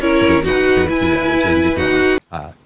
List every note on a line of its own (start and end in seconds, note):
0.00 0.44 C#4
0.00 0.42 E4
0.00 0.45 A#4
0.00 0.44 C#5
0.42 0.88 D#4
0.42 0.86 F#4
0.42 2.18 B4
0.42 0.88 F#5
0.87 1.75 E4
0.87 1.76 E4
0.87 1.77 G#5
1.76 2.18 D#4
1.76 2.18 F#4
1.76 2.18 F#5